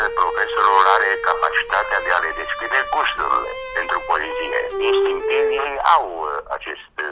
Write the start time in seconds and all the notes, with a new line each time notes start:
0.00 A#4
1.69 C5
2.18 D5
3.20 C5
4.21 B4
4.70 G4
5.19 A4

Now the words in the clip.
profesorul are capacitatea de a le deschide gusturile pentru poezie, instinctiv ei au uh, acest